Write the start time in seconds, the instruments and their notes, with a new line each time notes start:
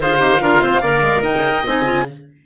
0.00 bassoon F4, clarinet G#4, oboe C5, flute F5
0.18 bassoon D#4, clarinet G4
0.41 bassoon D4, clarinet F4, oboe A#4
0.62 bassoon C4, oboe C5
0.81 bassoon A#3, clarinet A#4, oboe D5
1.02 bassoon G#3
1.21 bassoon D#4, oboe D#5, flute G5
1.66 bassoon C4, clarinet D#4, flute G#5
1.84 clarinet F4